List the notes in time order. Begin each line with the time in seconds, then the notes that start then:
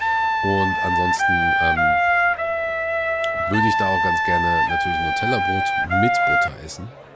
0.00 A5
1.18 G5
1.76 F5
2.37 E5
3.53 A5
4.68 G5
5.89 F5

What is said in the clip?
Und ansonsten ähm, würde ich da auch ganz gerne natürlich ein Nutella-Brot mit Butter essen